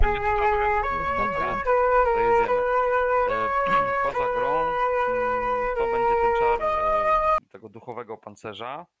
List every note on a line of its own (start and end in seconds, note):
0.01 0.82 G#4
0.82 1.64 C#5
1.65 2.04 B4
2.04 2.45 A#4
2.47 3.28 B4
3.28 4.11 C#5
4.13 5.75 B4
5.75 6.58 A#4
6.59 7.38 D#5